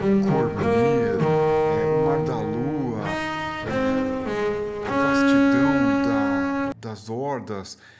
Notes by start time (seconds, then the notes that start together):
0.00 G3
0.28 D#3
0.61 A#3
1.20 D#3
3.05 D#4
3.69 C4
4.26 G#3
4.88 C#4